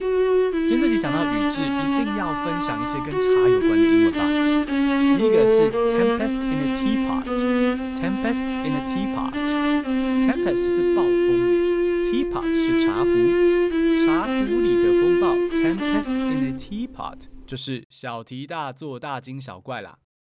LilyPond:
\new Staff \with { instrumentName = "viola" } { \time 4/4 \tempo 4 = 116 fis'4 e'4 d'4 cis'4 | d'2 fis'4 e'4 | d'4 cis'4 a4 ais4 | c'2 b4 c'4~ |
c'2 d'4 c'4 | f'1 | e'4 f'4. e'4 c'8 | f'2 e'8 d'8 c'4 | }